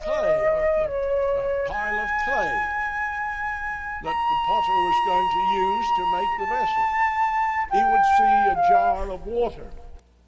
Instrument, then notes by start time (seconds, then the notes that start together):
flute
0.00 D#5
0.86 C#5
1.69 G#5
4.04 A#5
6.38 A5
7.70 G5
8.54 F5